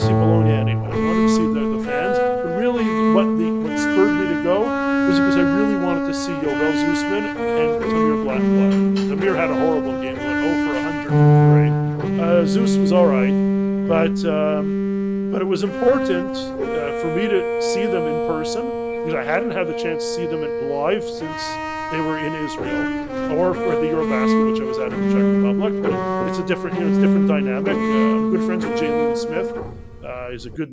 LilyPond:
\new Staff \with { instrumentName = "double bass" } { \time 4/4 \tempo 4 = 65 a,4 a4 b4 a4 | d'4 cis'2 d'4 | ais8 a8 g4 c'4 d'4 | d4 g2.~ |
g4 c'4 ais2~ | ais2. dis'4~ | dis'8 d'8 c'8 ais8 a4 g4 | fis4 g4 a4 ais4 | }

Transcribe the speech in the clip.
see Bologna anyways. I wanted to see the, the fans, but really, what the what spurred me to go was because I really wanted to see Yovel Zusman and Tamir Blatt play. Tamir had a horrible game; he went 0 for 100 from three. uh, Zeus was all right, but um, but it was important uh, for me to see them in person because I hadn't had the chance to see them live since they were in Israel or for the Eurobasket, which I was at in the Czech Republic. But it, it's a different, you know, it's different dynamic. Uh, I'm good friends with Jaleen Smith. Uh, he's a good